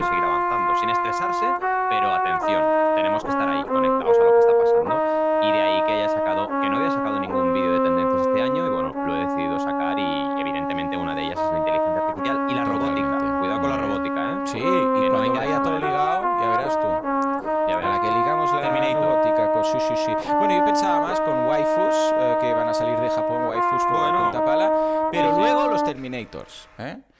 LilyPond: \new Staff \with { instrumentName = "trombone" } { \time 4/4 \tempo 4 = 74 f'2 fis'4 dis'4 | cis'8 c'8 ais4 dis'2 | cis'4 c'2 cis'4~ | cis'2 dis'4 cis'4~ |
cis'2 c'4 cis'8 fis'8 | f'8 dis'8 cis'8 dis'8 f'4 dis'4~ | dis'4 d'4 dis'2~ | dis'4 f'4 dis'4 d'4 | }